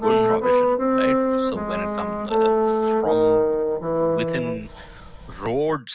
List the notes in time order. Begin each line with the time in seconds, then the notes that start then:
0.00 A3
0.40 B3
0.77 C4
1.54 G#3
2.29 A3
3.03 D#3
3.80 E3